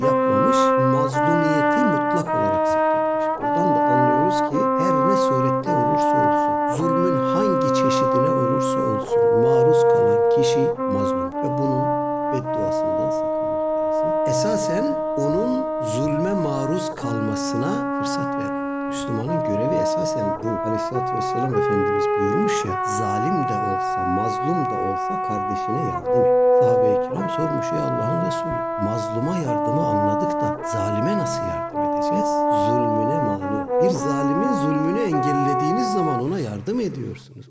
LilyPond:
\new Staff \with { instrumentName = "trombone" } { \time 4/4 \tempo 4 = 53 c'4 d'4 dis'4 d'4 | c'4 d'4 c'2 | ais4. c'8 d'4 dis'4~ | dis'2. cis'4~ |
cis'4 dis'4 e'8 fis'8 gis'4 | fis'2. b4 | e'2 d'4 e'4 | d'4. cis'16 b16 cis'4 fis'4 | }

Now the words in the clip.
yapmamış. Mazlumiyeti mutlak olarak zikretmiş. Buradan da anlıyoruz ki her ne suretle olursa olsun, zulmün hangi çeşidine olursa olsun maruz kalan kişi mazlum. Ve bunun bedduasından sakınmak lazım. Esasen onun zulme maruz kalmasına fırsat vermemek. Müslümanın görevi esasen bu. Aleyhisselatü Vesselam Efendimiz buyurmuş ya, zalim de olsa, mazlum da olsa kardeşine yardım et. Sahabe-i kiram sormuş ya Allah'ın Resulü. Mazluma yardımı anladık da zalime nasıl yardım edeceğiz? Zulmüne mani olan. Bir zalimin zulmünü engellediğiniz zaman ona yardım ediyorsunuz.